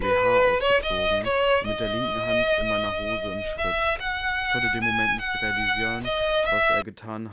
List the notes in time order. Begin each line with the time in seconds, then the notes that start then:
0.01 B4
0.60 C#5
0.82 D#5
1.24 C#5
1.64 D#5
3.57 E5
3.99 F#5
4.81 G#5
5.18 F#5
6.04 D#5
6.45 E5